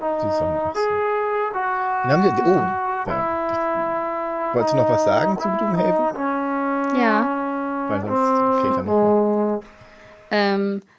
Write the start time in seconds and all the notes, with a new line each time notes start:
0.00 D#4
0.74 G#4
1.53 F#4
3.08 E4
4.59 D#4
5.38 E4
5.76 D#4
6.14 C#4
8.07 C4
8.84 G#3